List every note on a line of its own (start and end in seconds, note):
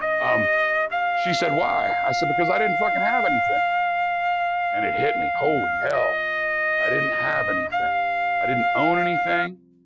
0.00 0.88 D#5
0.90 5.92 F5
5.92 7.68 D#5
7.71 9.47 F5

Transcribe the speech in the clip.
Um, she said, Why? I said, Because I didn't fucking have anything. And it hit me. Holy hell. I didn't have anything. I didn't own anything.